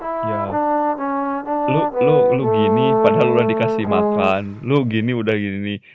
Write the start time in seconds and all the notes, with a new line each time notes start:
0.00 E4
0.51 D4
0.96 C#4
1.44 D4
1.92 B3
2.40 A3
3.85 G#3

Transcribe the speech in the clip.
ya lu lu lu gini padahal udah dikasih makan, lu gini udah gini.